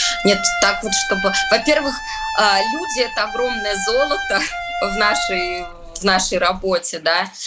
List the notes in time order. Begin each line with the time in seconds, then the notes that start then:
0.00 F5
0.86 G5
1.60 A5
3.26 G5
4.50 F5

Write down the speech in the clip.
Нет, так вот, чтобы... Во-первых, э, люди— это огромное золото в нашей, в нашей работе, да.